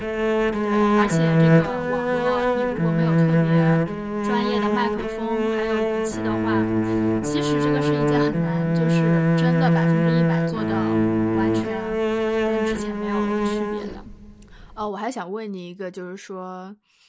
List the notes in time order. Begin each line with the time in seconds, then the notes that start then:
0.00 A3
0.53 G#3
1.10 E3
1.65 B3
2.77 E3
3.86 G#3
5.01 A3
6.11 A2
7.22 D3
8.32 E3
10.55 A2
11.64 A3
12.76 G#3